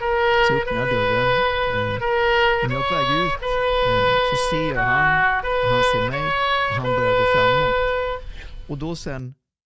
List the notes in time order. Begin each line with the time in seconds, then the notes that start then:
0.00 A#4
0.65 B4
2.00 A#4
2.69 C#5
3.41 B4
4.74 F#4
5.43 B4
6.12 C#5
6.83 B4